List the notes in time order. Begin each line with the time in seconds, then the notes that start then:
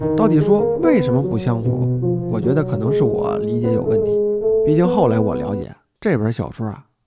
0.00 D#3
0.39 G#3
0.58 A#3
0.82 B3
1.22 F#3
1.64 B2
2.01 F3
2.42 F#3
2.82 G#3
3.63 B3
3.84 A3
4.00 G#3
4.41 A3
4.83 B3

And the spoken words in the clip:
到底说为什么不相符？我觉得可能是我理解有问题。毕竟后来我了解这本小说啊